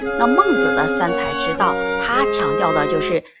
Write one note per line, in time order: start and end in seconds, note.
0.00 0.52 C#4
0.00 2.11 C#4
0.00 1.05 G#4
0.00 1.05 F5
0.52 1.04 C4
1.04 1.57 A#3
1.04 1.57 C#5
1.04 1.57 F#5
1.57 2.09 F#3
1.57 2.09 A#4
1.57 2.12 F5
2.11 3.15 G#3
2.11 2.64 G#4
2.11 3.15 C5
2.11 3.15 D#5
2.65 3.15 F#4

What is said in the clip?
那孟子的三才之道，他强调的就是